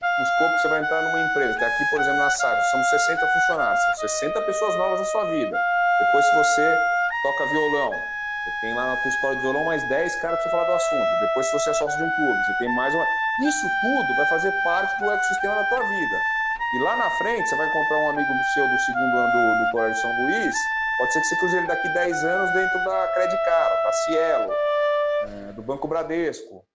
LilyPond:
\new Staff \with { instrumentName = "clarinet" } { \time 4/4 \tempo 4 = 76 f''4 fis''4 gis''8 fis''8 f''4 | fis''8 f''8 dis''2 f''4~ | f''4 ais''4 gis''2~ | gis''4 e''2 fis''4 |
a''4 g''2 fis''8 g''8 | a''4 ais''4 a''4 g''4 | f''4 g''4 a''4. g''8 | fis''4 e''2 d''4 | }